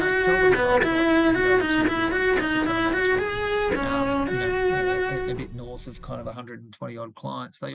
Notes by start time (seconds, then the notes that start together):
0.00 F#4
0.55 B3
0.83 E4
1.34 F#4
1.60 D#4
1.88 E4
2.11 F#4
2.39 D#4
2.66 E4
2.93 F#4
3.18 G#4
3.75 C#4
4.26 F#4